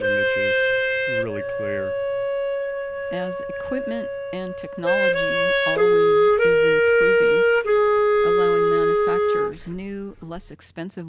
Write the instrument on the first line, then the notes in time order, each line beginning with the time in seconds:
clarinet
0.00 C5
1.25 C#5
4.84 C5
5.14 C#5
5.77 G#4
6.38 A#4
7.64 G#4